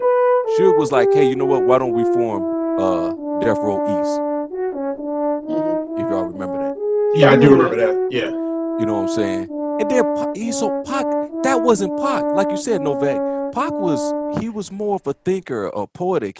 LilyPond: \new Staff \with { instrumentName = "horn" } { \time 4/4 \tempo 4 = 133 b'4 a'4 g'4 fis'4 | f'4 e'2 d'4~ | d'2 fis'8 cis'8 d'4 | dis'4 e'4 cis'4 gis'4~ |
gis'4 fis'4 e'2~ | e'4 d'2 cis'4 | d'4 e'4 d'2 | cis'2 d'2 | }